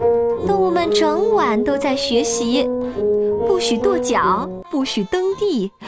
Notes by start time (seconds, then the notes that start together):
0.00 A#3
0.42 F#3
0.84 G#3
1.70 C#4
2.12 A#3
2.51 B3
2.96 G#3
3.39 A#3
3.79 B3
4.22 F#3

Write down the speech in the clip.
动物们整晚都在学习：不许跺脚，不许蹬地，